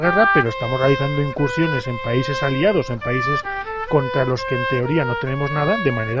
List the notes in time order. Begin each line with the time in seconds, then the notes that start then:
0.02 G4
0.44 C5
1.37 B4
1.82 C5
3.00 D5
3.43 G4
3.65 A4
3.87 B4
4.37 C5
4.83 A#4
5.25 C#5